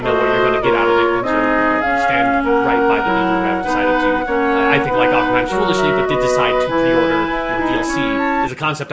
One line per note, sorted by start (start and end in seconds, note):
0.00 0.61 A3
0.00 0.61 F#4
0.00 0.62 C5
0.00 0.62 D#5
0.61 1.21 A#3
0.61 1.22 F4
0.61 1.22 A#4
0.61 1.23 C#5
1.21 1.81 C4
1.21 1.82 D#4
1.21 2.44 G#4
1.21 1.81 D#5
1.81 3.03 C#4
1.81 2.44 C#4
1.81 2.41 F5
2.44 3.04 A#3
2.44 3.64 A#4
2.44 5.76 F#5
3.04 3.65 F#3
3.04 3.63 E4
3.63 4.25 B3
3.63 4.23 D#4
3.63 4.24 B4
4.26 4.87 A#3
4.26 4.88 C#4
4.26 4.85 C#5
4.85 5.47 B3
4.85 5.48 D#4
4.85 5.46 B4
5.47 6.08 F#3
5.47 6.67 F#4
5.47 6.07 A#4
5.76 6.06 E5
6.06 6.68 B3
6.06 7.87 B4
6.06 6.67 D#5
6.67 7.30 E3
6.67 8.49 E4
6.67 8.17 G#5
7.30 7.58 E4
7.58 7.87 D#4
7.87 8.48 C#4
7.87 8.48 C#5
8.17 8.48 A5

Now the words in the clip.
know what you're going to get out of it, and so you know stand right by the people who have decided to. I think like oftentimes foolishly, but did decide to pre-order your DLC is a concept